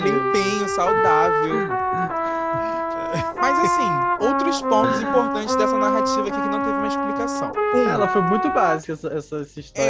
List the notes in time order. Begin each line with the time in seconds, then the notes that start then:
0.00 G4
0.85 A4
1.49 G4
1.70 F#4
2.10 E4
3.37 F4
4.20 C#4
4.61 C4
5.01 C#4
5.46 C4
6.28 C#4
7.55 G#4
7.97 F#4